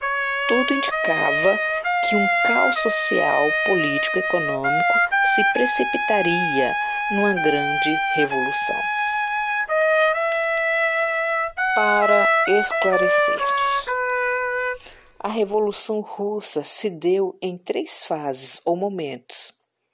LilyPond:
\new Staff \with { instrumentName = "trumpet" } { \time 4/4 \tempo 4 = 130 cis''2 dis''2 | f''2 dis''2~ | dis''2 f''4 g''4 | gis''1 |
g''2 gis''2~ | gis''4 dis''4 e''2~ | e''4 fis''4 e''4 fis''8 e''8 | d''4 cis''4 b'2 | }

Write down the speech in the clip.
Tudo indicava que um caos social, político, econômico se precipitaria numa grande revolução. Para esclarecer, a Revolução Russa se deu em três fases ou momentos